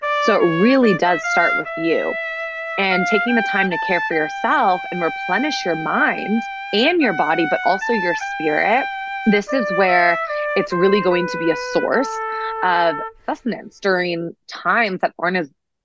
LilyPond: \new Staff \with { instrumentName = "trumpet" } { \time 4/4 \tempo 4 = 146 d''4 cis''4 d''8 e''8 f''4 | e''2. f''4 | g''4 a''4 g''2~ | g''1~ |
g''4 fis''2 a''4 | g''2. d''4 | e''4 d''4 c''4 b'4~ | b'4 a'2. | }